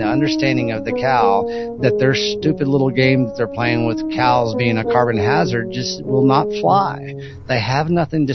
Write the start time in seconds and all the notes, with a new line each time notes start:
0.00 D#4
0.57 C#4
0.88 B3
1.17 A#3
1.79 G#3
2.41 F#3
3.00 C#4
3.62 D#4
4.23 C#4
4.52 B3
4.84 A#3
5.12 G#3
5.42 F#3
6.06 G#3
6.66 C#3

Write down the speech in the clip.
the understanding of the cow that their stupid little game that they're playing with cows being a carbon hazard just will not fly. They have nothing to